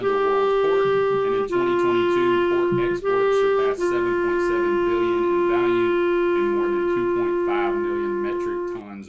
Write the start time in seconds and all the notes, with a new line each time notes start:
0.00 G4
1.49 F4
3.01 G4
3.77 F4